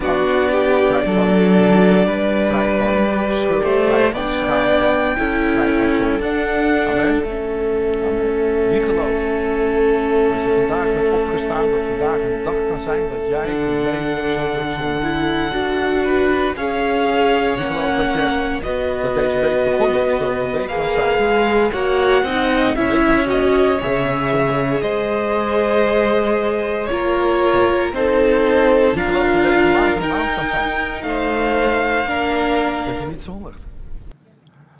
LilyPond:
<<
  \new Staff \with { instrumentName = "violin" } { \time 4/4 \tempo 4 = 58 d''1 | g''2 fis''4 e''4~ | e''1~ | e''4 fis''2. |
f''4 fis''4 dis''2 | f''4 fis''4 e''8 dis''8 e''4 | dis''2 cis''4 c''4 | f''4 g''4 f''2 | }
  \new Staff \with { instrumentName = "violin" } { \time 4/4 fis'8 g'8 a'4 b'4. c''8 | d''4 a'2.~ | a'1~ | a'2.~ a'8 b'8 |
cis''2 b'2~ | b'4 cis''8 dis''8 cis''2 | c''2 ais'4 a'4 | ais'2 c''4 ais'4 | }
  \new Staff \with { instrumentName = "viola" } { \time 4/4 d'2. g'4 | d'4 e'4 d'4 cis'4~ | cis'1~ | cis'4 d'4. e'8 fis'4 |
gis'4 cis'4 fis'2 | gis'4 fis'8 dis'8 e'8 fis'8 gis'4~ | gis'2 f'4 dis'4 | f'4 dis'2 d'4 | }
  \new Staff \with { instrumentName = "cello" } { \time 4/4 b4 fis4 g4. a8 | b4 cis'4 d'4 a4~ | a1~ | a4 d2 d'4 |
cis'4 ais4 b2 | ais8 gis8 ais8 c'8 cis'4 cis4 | gis2 ais4 c'4 | d'4 dis'4 a4 ais4 | }
>>